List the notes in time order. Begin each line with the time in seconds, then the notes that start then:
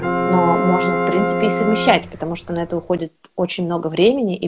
0.00 F3 C4 G#4 F5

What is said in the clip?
Но можно, в принципе, и совмещать, потому что на это уходит очень много времени, и